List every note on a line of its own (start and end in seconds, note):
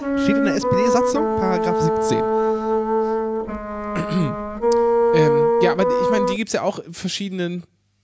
0.00 0.58 C#4
0.60 1.13 B3
1.13 3.44 A3
3.47 4.60 G#3
4.60 5.75 A#3
5.76 6.34 B3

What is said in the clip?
steht in der SPD-Satzung, Paragraph 17. ähm, ja, aber ich meine, die gibt es ja auch in verschiedenen